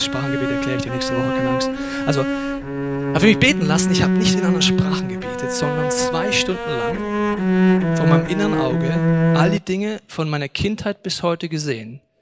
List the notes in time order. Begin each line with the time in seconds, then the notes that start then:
0.00 C#4
0.87 C4
1.74 C#4
2.61 C#3
3.47 F#3
5.21 B3
6.50 A#3
6.96 G#3
7.37 F#3
7.82 E3
8.26 D#3
8.71 E3